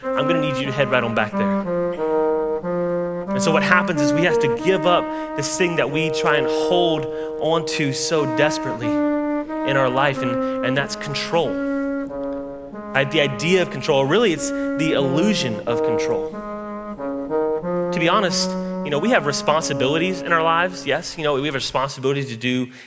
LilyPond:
\new Staff \with { instrumentName = "bassoon" } { \time 4/4 \tempo 4 = 92 c'4 gis4 g8 f8 dis4 | f4 g4 d'8 ais8 dis'4~ | dis'4 dis2.~ | dis8 dis'4 d'4 dis'4 c'8~ |
c'8 gis4 cis'4 cis4 gis8~ | gis2 cis'4 f4 | dis4 gis4 cis8 dis8 f4 | fis4 gis4 cis2 | }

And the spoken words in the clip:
I'm going to need you to head right on back there. And so what happens is we have to give up this thing that we try and hold onto so desperately in our life, and, and that's control. Right? The idea of control, really, it's the illusion of control. To be honest, you know, we have responsibilities in our lives, yes. You know, we have responsibilities to do